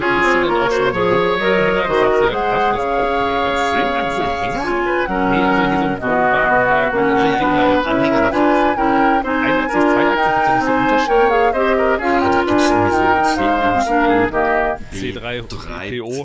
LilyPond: <<
  \new Staff \with { instrumentName = "flute" } { \time 4/4 \tempo 4 = 130 cis''2. dis''4~ | dis''4 fis''4 f''2~ | f''2 gis''4 fis''4~ | fis''4 dis''4. e''8 fis''4~ |
fis''4 e''4 gis''4 g''4 | gis''2 g''4 gis''4 | g''8 f''8 dis''4 f''8 g''8 gis''4 | g''4 f''2 dis''4 | }
  \new Staff \with { instrumentName = "oboe" } { \time 4/4 gis'4 ais'8 c''8 cis''2 | c''8 ais'8 c''4 cis''2~ | cis''2~ cis''8 b'8 ais'4~ | ais'4 fis'2. |
b'4. ais'8 b'4 ais'4 | c''4 ais'2 c''4 | cis''4 c''8 ais'8 gis'8 ais'8 b'8 ais'8~ | ais'4 c''4 ais'8 gis'8 g'4 | }
  \new Staff \with { instrumentName = "clarinet" } { \time 4/4 f'4. fis'8 gis'4 ais'4 | fis'4 gis'2.~ | gis'2 f'4 cis'4~ | cis'4 b2 cis'4 |
d'4 e'4 f'4 e'4 | dis'4 f'4 dis'2 | ais'8 gis'8 g'4 f'2~ | f'8 dis'4 d'16 c'16 d'4 ais4 | }
  \new Staff \with { instrumentName = "bassoon" } { \time 4/4 cis'8 c'8 ais4 f4 fis4 | dis4 gis4 cis2~ | cis2. fis4~ | fis4 b,4 b4 ais4 |
b4 cis'4 d'4 cis'4 | c'4 d'4 dis'4 c'4 | ais4 c'4 cis'4 d'4 | dis'4 gis4 ais4 dis4 | }
>>